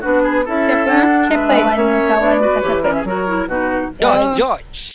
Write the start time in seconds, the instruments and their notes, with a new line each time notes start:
0.00 bassoon B3, clarinet D4, oboe F#4, flute B4
0.22 oboe G#4
0.45 bassoon C#4, clarinet E4, oboe A4, flute E5
0.86 bassoon D4, clarinet D4, flute F#5
1.28 bassoon G#3, oboe B4, flute E5
1.74 bassoon A#3, clarinet C#4, oboe C#5
2.18 bassoon B3, clarinet D4, flute D5
2.40 clarinet F#4, oboe B4
2.60 bassoon E3, clarinet G4, flute C#5
2.82 clarinet C#4, oboe A#4, flute D5
2.92 oboe G#4, flute E5
3.03 bassoon F#3, clarinet F#4, oboe A#4, flute C#5
3.27 clarinet E4
3.46 bassoon B2, clarinet D#4, oboe F#4, flute B4